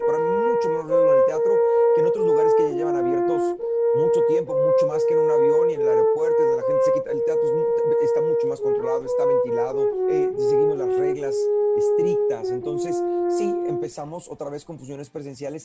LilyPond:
\new Staff \with { instrumentName = "horn" } { \time 4/4 \tempo 4 = 138 ais'2 c''4 ais'4~ | ais'4 a'4~ a'16 f'4.~ f'16~ | f'16 ais'2 c''4 ais'8.~ | ais'4~ ais'16 a'4 ais'4 c''8.~ |
c''16 ais'2.~ ais'8 gis'16~ | gis'16 ais'8 b'4 ais'8 gis'8 fis'4 gis'16~ | gis'8. fis'4 gis'2~ gis'16~ | gis'8 fis'8 f'2. | }